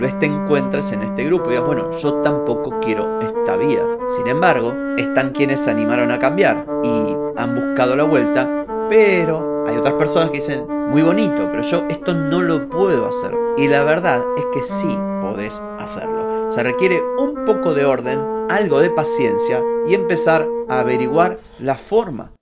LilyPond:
\new Staff \with { instrumentName = "bassoon" } { \time 4/4 \tempo 4 = 90 g2 e4 d4 | a4 ais4 b4 cis'4 | d'2 d4 cis'4 | d'4 a4 d2 |
d'2 cis'4 b4 | ais4 b4 g4 gis4 | a4 b4 c'4 a4 | ais2. a4 | }